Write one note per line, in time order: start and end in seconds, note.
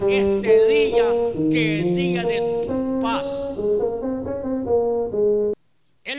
0.00 0.43 G3
0.45 0.89 A3
0.91 1.34 A#3
1.34 1.78 D#3
1.78 2.22 F3
2.22 2.67 A#3
2.67 3.11 C4
3.11 3.55 C#4
3.56 3.78 G#3
3.79 4.01 A#3
4.01 4.23 C4
4.25 4.43 C#4
4.43 4.65 C4
4.65 5.10 A#3
5.12 5.54 G#3